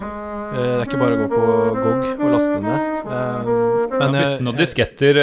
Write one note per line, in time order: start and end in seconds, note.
0.00 0.85 G#3
0.85 1.28 C#4
1.29 1.72 A#3
1.73 2.16 C4
2.17 2.61 D4
2.61 3.04 D#4
3.04 3.45 G#3
3.45 3.88 A#3
3.90 4.10 C4